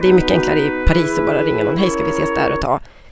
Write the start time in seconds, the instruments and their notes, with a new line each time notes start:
0.00 bassoon B2, clarinet D#4, horn F#4, trumpet B4
0.88 bassoon E3, clarinet E4, horn G#4
1.77 bassoon C#3, horn A#4, trumpet C#5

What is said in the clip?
Det är mycket enklare i Paris att bara ringa någon. Hej ska vi ses där och ta